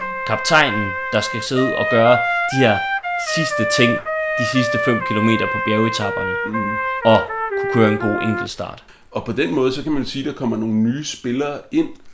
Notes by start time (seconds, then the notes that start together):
0.00 C5
1.54 D#5
2.04 F5
2.50 G5
3.03 F5
3.26 D#5
3.50 D5
4.05 D#5
4.54 D5
5.00 C5
6.00 A#4
6.52 C5
7.01 A#4
7.28 A4
7.50 G4
7.99 F4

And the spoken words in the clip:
kaptajnen, der skal sidde og gøre de her sidste ting, de sidste 5 km på bjergetapperne, mm. og kunne køre en god enkeltstart. Og på den måde, så kan man sige, at der kommer nogle nye spillere ind